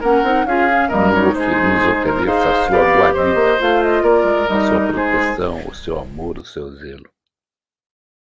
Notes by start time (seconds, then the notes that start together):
0.00 A#3 C#4 A#4 F#5
0.22 C4 D#4
0.45 C#4 F4 G#4 F5
0.69 C#4
0.88 G3 A#3 A#4 D#5
1.12 D#4 C#5
1.33 G#3 C5
1.39 G#4
2.06 A#4
2.23 D#4 G#4 C5 F5
2.70 B3 G4 D5
3.13 C4 C5 D#5
3.34 A#3
3.59 A3 F4 F5
3.82 D#5
4.02 A#3 A#4 D5
4.23 G#3
4.47 G3 D#4 D#5
4.90 G#3 G#4 C5